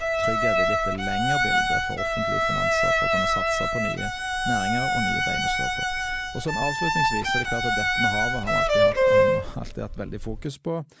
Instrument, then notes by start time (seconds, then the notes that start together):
violin
0.00 E5
0.97 F#5
1.97 E5
3.96 F#5
6.47 A5
7.24 G5
7.44 F#5
8.46 E5
8.68 D5
8.95 C5